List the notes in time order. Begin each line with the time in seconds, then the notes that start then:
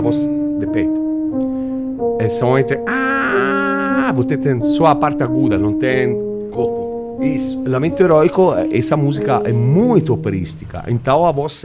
0.00 D4
0.66 D#4
1.32 C4
1.98 A#3
3.28 G3
3.89 C4
4.59 D4
5.23 D#4
5.88 G#3
6.54 A#3
7.17 C4
7.88 C#4
8.53 D#4
9.14 G#3
9.80 D#3